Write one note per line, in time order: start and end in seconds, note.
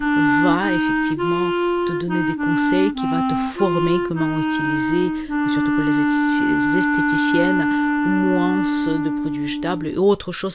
0.00 0.59 D4
0.59 1.16 D#4
1.16 2.04 F4
2.06 2.36 D#4
2.36 2.93 D4
2.93 3.52 C4
3.55 4.12 F4
4.12 5.26 D#4
5.26 9.97 D4